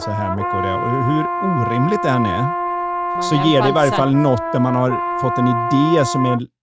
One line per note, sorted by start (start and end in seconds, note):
0.00 0.38 E4
0.39 4.12 F4
4.12 4.87 E4
4.89 6.39 F4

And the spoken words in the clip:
så här mycket och det. Och hur orimligt det än är, man så ger det i varje fall något där man har fått en idé som är